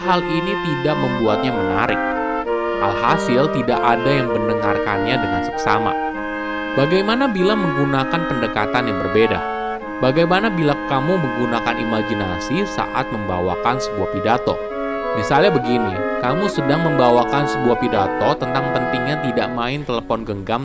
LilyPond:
<<
  \new Staff \with { instrumentName = "flute" } { \time 4/4 \tempo 4 = 98 a''2 f''2 | d''4 dis''4 f''8 dis''8 d''4 | f''4 g''4 gis''2~ | gis''2 e''4 fis''4 |
gis''1~ | gis''2 dis''2 | e''4 fis''4 dis''4 e''4 | fis''2 e''2 | }
  \new Staff \with { instrumentName = "oboe" } { \time 4/4 c''2. g'8 a'8 | ais'2 c''4 ais'4~ | ais'2 c''2 | cis''4 dis''4 cis''2 |
c''1~ | c''1 | cis''4. ais'8 gis'8 c''8 gis'4 | cis''4 b'8 a'8 gis'2 | }
  \new Staff \with { instrumentName = "clarinet" } { \time 4/4 f'2 c'8 d'8 dis'4 | f'4 g'4 f'4. dis'8 | d'4 dis'2. | f'4 dis'4 gis'4 a'4 |
dis'1~ | dis'2 gis'2~ | gis'4 ais'8 fis'8 gis'8 fis'8 e'4~ | e'4 dis'4 b2 | }
  \new Staff \with { instrumentName = "bassoon" } { \time 4/4 f4. g8 a8 ais8 c'4 | ais8 gis8 g4 a4 ais4 | ais,4 dis4 gis2 | cis'4 c'4 cis'4 a4 |
gis1~ | gis1 | cis'8 b8 ais8 dis'8 c'8 gis8 cis'8 b8 | a4 b4 e2 | }
>>